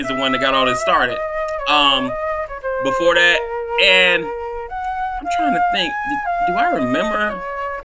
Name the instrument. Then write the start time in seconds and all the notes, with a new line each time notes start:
flute
0.03 E5
0.52 D#5
0.78 E5
0.91 F#5
1.06 D#5
1.58 C#5
2.07 D#5
2.48 C#5
2.62 C5
3.13 A#4
4.68 F#5
5.23 F5
5.76 G#5
6.25 F5
6.77 D#5
7.29 C#5